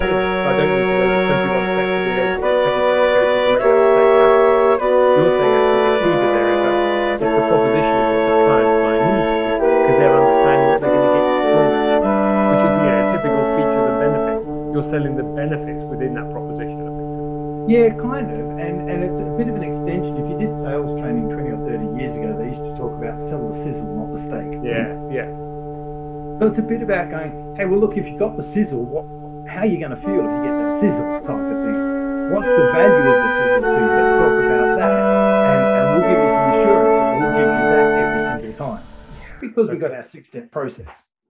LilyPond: <<
  \new Staff \with { instrumentName = "clarinet" } { \time 4/4 \tempo 4 = 50 cis''2 d''4 e''4 | d''2 cis''2 | b'8 cis''8 d''4 e''2 | fis''1~ |
fis''1~ | fis''1~ | fis''2. g''4 | fis''4 e''2 fis''4 | }
  \new Staff \with { instrumentName = "flute" } { \time 4/4 ais'2 b'4 cis''4 | b'2 a'2 | g'4 fis'4 b'4 a'4~ | a'1~ |
a'1~ | a'1~ | a'2. b'4 | fis'4 b'4 a'2 | }
  \new Staff \with { instrumentName = "horn" } { \time 4/4 fis'2. g'4 | fis'4 f'4 e'2~ | e'4 d'2 cis'4 | d'1~ |
d'1~ | d'1~ | d'1~ | d'2 cis'4 a4 | }
  \new Staff \with { instrumentName = "bassoon" } { \time 4/4 fis2 b4 ais4 | b8 a8 gis4 a2 | ais4 b8 a8 g4 a4 | d1~ |
d1~ | d1~ | d4 d'4 cis'4 b4 | a4 g4 a4 d4 | }
>>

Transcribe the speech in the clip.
finished. But I don't need to know the 21 steps you're going to go through or the seven steps you go to to make that steak happen. You're saying actually the key bit there is that it's the proposition is what the client's buying into because they're understanding what they're going to get from it which is you know typical features and benefits. You're selling the benefits within that proposition effectively. Yeah, kind of. And and it's a bit of an extension. If you did sales training 20 or 30 years ago, they used to talk about sell the sizzle, not the steak. Yeah, yeah. So it's a bit about going, hey, well, look, if you got the sizzle, what how are you going to feel if you get that sizzle type of thing? What's the value of the sizzle to you? Mm. Let's talk about that. And, and we'll give you some assurance that we'll give you that every single time. Yeah. Because we've got our six-step process.